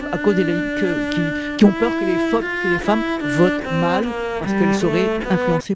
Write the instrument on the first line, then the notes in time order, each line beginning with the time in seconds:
cello
0.00 D4
1.63 E4
2.41 F4
2.84 E4
3.20 D4
3.64 C4
4.03 A#3
4.45 G3
4.80 A3
5.24 B3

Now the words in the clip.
à cause des laïcs euh, qui, qui ont peur que les, fo- que les femmes votent mal parce qu'elles seraient influencées